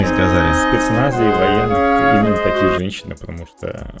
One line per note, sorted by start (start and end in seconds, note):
0.00 1.12 C4
0.00 1.12 D#4
0.00 1.11 D#5
0.00 1.11 G#5
1.11 1.69 G#3
1.11 2.50 G#4
1.11 1.66 C5
1.11 1.66 F#5
1.68 2.22 C#4
1.68 2.24 C#5
1.68 2.23 F5
2.22 2.77 G#3
2.22 2.78 C5
2.22 2.78 D#5
2.50 2.78 F#4